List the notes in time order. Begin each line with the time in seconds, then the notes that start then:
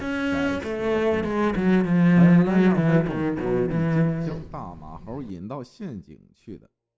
0.00 C#4
0.63 A3
1.23 G#3
1.55 F#3
1.84 F3
2.45 F#3
2.75 E3
3.07 D#3
3.39 B2
3.69 E3